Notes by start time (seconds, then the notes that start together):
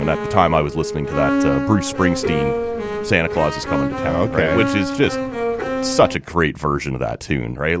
0.00 G#3
1.10 C#4
1.95 C4
2.25 A#3
2.78 G#3
3.36 D#4
3.66 C#4
3.90 C4
4.45 C#4
5.06 C4
5.31 A#3
5.62 C4